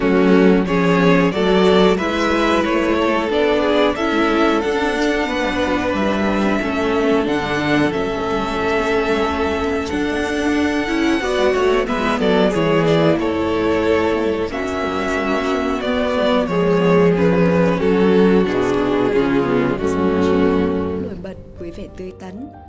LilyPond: <<
  \new Staff \with { instrumentName = "violin" } { \time 4/4 \tempo 4 = 91 fis'4 cis''4 d''4 e''4 | cis''4 d''4 e''4 fis''4~ | fis''4 e''2 fis''4 | e''2. fis''4~ |
fis''2 e''8 d''8 cis''8 d''8 | cis''2 e''2 | d''4 cis''4 b'4 a'4 | gis'2 fis'2 | }
  \new Staff \with { instrumentName = "violin" } { \time 4/4 cis'4 gis'4 a'4 b'4~ | b'8 a'4 gis'8 a'2 | b'2 a'2~ | a'1~ |
a'4 d''8 cis''8 b'8 a'8 gis'4 | a'2 fis'2~ | fis'4 gis'2 fis'4~ | fis'4 f'4 cis'2 | }
  \new Staff \with { instrumentName = "viola" } { \time 4/4 a4 cis'4 fis'4 e'4~ | e'4 d'4 e'4 d'4~ | d'2 cis'4 d'4 | cis'2. d'4~ |
d'8 e'8 fis'4 b4 e'4~ | e'2 cis'2 | b4 gis4 cis'2 | d'4 cis'8 b8 a2 | }
  \new Staff \with { instrumentName = "cello" } { \time 4/4 fis4 f4 fis4 gis4 | a4 b4 cis'4 d'4 | b4 g4 a4 d4 | a2. d'4~ |
d'8 cis'8 b8 a8 gis8 fis8 e4 | a2 ais2 | b4 f2 fis4 | b,4 cis4 fis,2 | }
>>